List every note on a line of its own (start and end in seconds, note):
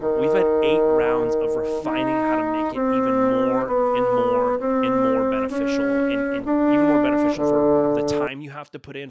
0.00 1.83 D#3
1.83 2.74 D#4
2.74 3.66 C4
3.67 4.59 B3
4.59 5.49 C4
5.49 6.42 C#4
6.45 7.36 D4
7.36 8.27 D3